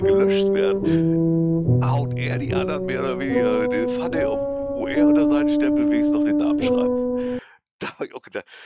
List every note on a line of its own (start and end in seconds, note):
0.00 0.82 G3
0.82 1.64 E3
1.66 2.48 B2
2.49 3.29 F#3
3.29 4.11 B3
4.12 4.94 C#4
4.94 6.58 D4
6.60 7.39 B3